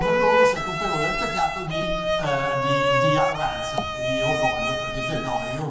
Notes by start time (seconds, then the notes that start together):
0.01 B4
0.55 E5
1.70 D#5
2.25 C#5
3.34 D#5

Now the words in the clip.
perdono, sei colpevole del peccato di, eh, di, di arroganza e di orgoglio, perché te, no, io